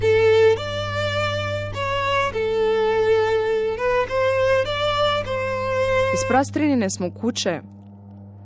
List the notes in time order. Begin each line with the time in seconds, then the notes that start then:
0.01 A4
0.56 D5
1.74 C#5
2.33 A4
3.77 B4
4.09 C5
4.65 D5
5.25 C5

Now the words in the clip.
Iz prastrinine smo kuće,